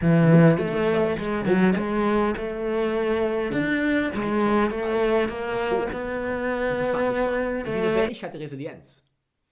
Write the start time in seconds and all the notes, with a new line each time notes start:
0.01 E3
0.58 A3
1.18 G#3
1.45 F#3
1.76 G#3
2.37 A3
3.52 D4
4.14 G#3
4.70 A3
5.29 A#3
5.92 B3
7.65 A3